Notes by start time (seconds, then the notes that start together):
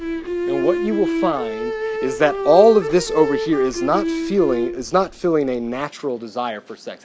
0.00 E4
0.25 F4
0.89 E4
1.35 A4
2.20 G4
2.81 A4
2.95 A#4
3.06 A4
3.52 G4
3.74 F4
3.91 E4
4.38 F4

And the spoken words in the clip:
And what you will find is that all of this over here is not feeling is not filling a natural desire for sex.